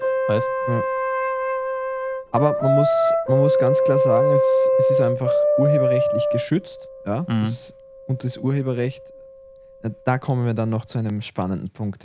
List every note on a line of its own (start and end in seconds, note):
0.00 2.27 C5
2.33 2.60 D5
2.60 3.25 E5
3.26 5.22 C5
5.23 6.53 D5
6.53 11.07 C5